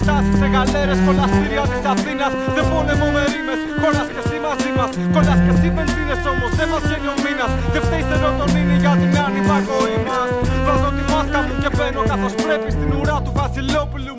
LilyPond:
\new Staff \with { instrumentName = "cello" } { \time 4/4 \tempo 4 = 146 g2 fis4 g8 a8 | b8 g8 c'2 d'4 | dis'4 d'4 ais4 c'4 | f2 f'2 |
e'8 d'8 cis'8 d'8 c'8 ais4 c'8~ | c'8 f2 g4 a8~ | a8 b4 c'4 cis'4 d'8 | cis'8 b8 a8 g8 a4 d4 | }